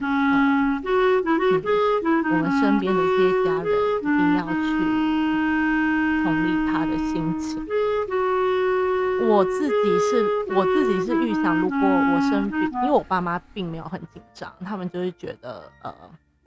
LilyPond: \new Staff \with { instrumentName = "clarinet" } { \time 4/4 \tempo 4 = 149 cis'2 fis'4 e'8 fis'8 | gis'4 e'8 dis'8 cis'4 fis'4~ | fis'4 gis'4 d'4 dis'4~ | dis'1~ |
dis'2. gis'4 | fis'1 | gis'2 fis'4. e'8 | dis'4 cis'2 dis'8 b8 | }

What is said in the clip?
呃，请我们身边的这些家人一定要去同理他的心情。我自己是，我自己是预想，如果我生病，因为我爸妈并没有很紧张，他们就是觉得，呃，